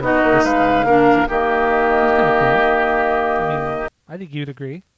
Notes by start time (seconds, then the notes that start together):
0.00 B3 D#4 F#4 D#5
0.23 A#3
0.44 G#3 B4 F5
0.84 A#3 D4 A#4
1.28 D#3 A#3 G4 D#5